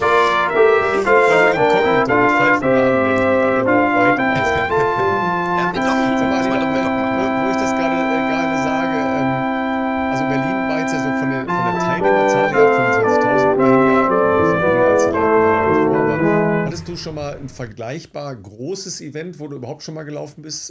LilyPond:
<<
  \new Staff \with { instrumentName = "trumpet" } { \time 4/4 \tempo 4 = 115 d''4 e''4 f''4 g''4 | f''4 e''2 f''4 | g''4 a''2 g''4~ | g''1~ |
g''1~ | g''2 a''4 g''4 | f''4 d''4 e''4 d''4~ | d''4 c''4. b'4. | }
  \new Staff \with { instrumentName = "horn" } { \time 4/4 ais'2 c''4 ais'4 | a'8 b'8 c''2~ c''8 b'8 | c''1~ | c''1~ |
c''1~ | c''2. b'4 | a'4. g'4. a'4 | e'2 fis'4 e'4 | }
  \new Staff \with { instrumentName = "trombone" } { \time 4/4 f'4 g'4 f'8 dis'8 d'8 e'8 | f'4 g'2 f'4 | e'4 f'2 e'4~ | e'1~ |
e'1~ | e'2 f'8 e'8 d'4 | c'4 d'4 c'2 | b4 a2 gis4 | }
  \new Staff \with { instrumentName = "tuba" } { \time 4/4 ais4 a8 g8 a4 ais8 c'8 | d'4 c'2 d'4 | c'8 ais8 a8 g8 f4 c'4~ | c'1~ |
c'1~ | c'2 f4 g4 | a4 b4 c'4 fis8 e8 | fis8 gis8 a4 dis4 e4 | }
>>